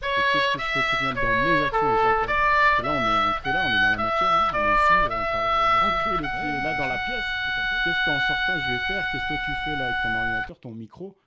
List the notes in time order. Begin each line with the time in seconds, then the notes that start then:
0.02 C#5
0.58 E5
1.15 C#5
1.71 A4
2.27 D5
2.83 E5
3.44 F#5
3.97 E5
4.53 D5
5.09 E5
6.22 F#5